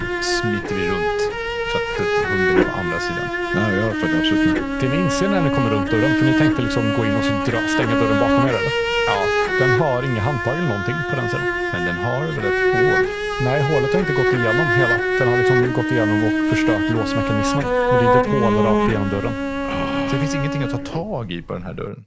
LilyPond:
\new Staff \with { instrumentName = "cello" } { \time 4/4 \tempo 4 = 92 f'4 gis'4 ais'4 gis'8 fis'8 | f'2 dis'4 cis'4~ | cis'4 dis'4 cis'4. dis'8 | cis'4 ais'4 gis'8 fis'8 f'4~ |
f'2. fis'4 | gis'4. fis'8 f'4 fis'4 | dis'2 cis'4 b4 | gis4 cis'2. | }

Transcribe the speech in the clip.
smiter vi runt så att eh, hunden är på andra sidan. Nej, jag följer absolut med. Det ni inser när ni kommer runt dörren, för ni tänkte liksom gå in och så dra, stänga dörren bakom er, eller? Ja, Den har inga handtag eller någonting på den sidan. men den har väl ett hål. Nej, hålet har inte gått igenom hela. Den har liksom gått igenom och förstört låsmekanismen. Men det är inte ett hål rakt igenom dörren. Så det finns ingenting att ta tag i på den här dörren.